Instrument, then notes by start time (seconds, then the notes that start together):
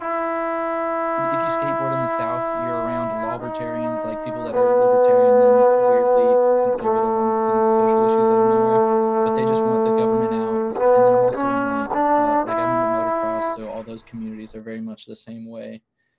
trombone
0.00 E4
3.40 D#4
4.52 B3
6.79 A3
10.75 B3
11.33 C#4
11.93 D4
12.46 E4